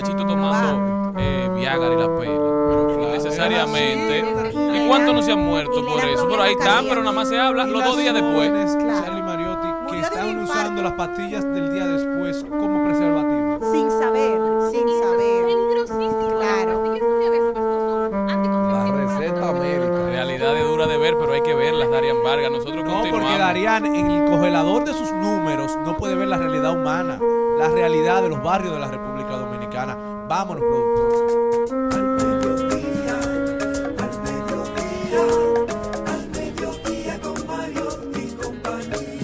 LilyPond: \new Staff \with { instrumentName = "bassoon" } { \time 4/4 \tempo 4 = 53 g4 fis8 e8 d4 a4 | d'4 b4 c'4 d'4 | e'4 f'4 cis'4 d'4 | a4 ais4 a4 ais8 a8 |
g4 f4 ais2 | dis'4 d'4 dis'4 c'4 | ais4 gis2 ais4 | c'4 cis'4 gis4 ais8 gis8 | }